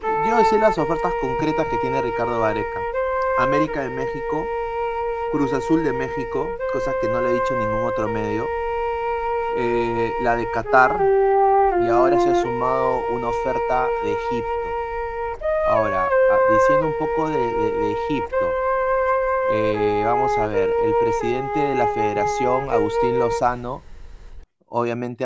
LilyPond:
\new Staff \with { instrumentName = "flute" } { \time 4/4 \tempo 4 = 82 a'4 ais'2. | c''4 ais'2.~ | ais'4 c''2 ais'4~ | ais'2~ ais'8 gis'8 g'4 |
f'4 ais'2.~ | ais'4 dis''8 cis''8 c''4 ais'4~ | ais'4 c''2 gis'4 | ais'4 gis'2 ais'4 | }